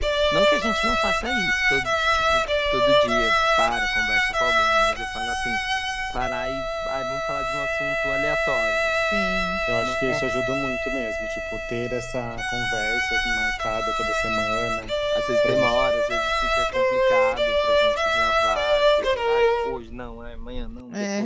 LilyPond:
\new Staff \with { instrumentName = "violin" } { \time 4/4 \tempo 4 = 97 d''4 e''4 fis''4 e''4 | d''4 e''4 fis''4 e''4 | fis''2 e''2~ | e''1~ |
e''1 | fis''2 e''2 | d''2 e''4 c''4 | d''4 e''4 d''8. c''16 ais'4 | }